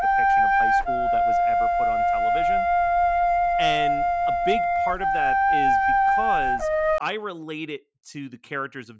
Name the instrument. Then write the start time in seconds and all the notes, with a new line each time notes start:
flute
0.00 G5
0.84 F5
4.98 G5
6.59 D#5